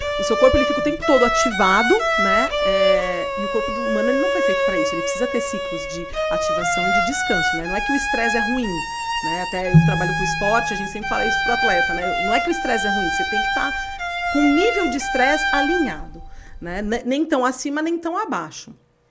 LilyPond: \new Staff \with { instrumentName = "violin" } { \time 4/4 \tempo 4 = 120 d''2 e''4 fis''4 | e''4 d''4 cis''2~ | cis''1~ | cis''16 dis''4 f''4 fis''4 gis''8.~ |
gis''4~ gis''16 ais''2 gis''8.~ | gis''2 g''2 | f''4 g''2. | f''2 g''2 | }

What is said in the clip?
o seu corpo ele fica o tempo todo ativado, né? É, e o corpo do humano ele não foi feito para isso. Ele precisa ter ciclos de ativação e de descanso, né? Não é que o estresse é ruim, né? Até eu que trabalho com esporte, a gente sempre fala isso pro atleta, né? Não é que o estresse é ruim, você tem que estar tá com nível de estresse alinhado, né? Nem tão acima, nem tão abaixo.